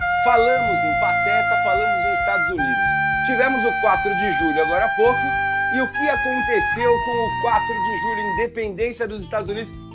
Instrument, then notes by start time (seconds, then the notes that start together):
trumpet
0.00 F5
2.57 G5
5.93 G#5
6.78 A#5